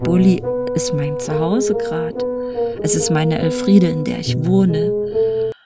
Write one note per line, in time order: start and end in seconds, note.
0.00 0.40 B2
0.42 1.27 B3
1.30 1.50 A#3
1.50 1.70 G#3
1.70 2.13 A#3
2.15 2.54 B3
2.54 2.75 A#3
2.77 2.99 G#3
2.99 3.38 A#3
3.38 4.23 B3
4.26 4.68 B2
4.68 5.10 G#3
5.12 5.52 A3